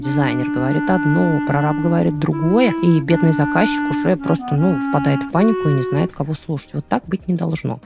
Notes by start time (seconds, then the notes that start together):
0.00 D4
2.28 E4
3.05 D4
4.17 C#4
4.37 B3
4.55 C#4
5.32 F#4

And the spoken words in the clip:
Дизайнер говорит одно, прораб говорит другое, и бедный заказчик уже просто, ну, впадает в панику и не знает, кого слушать. Вот так быть не должно.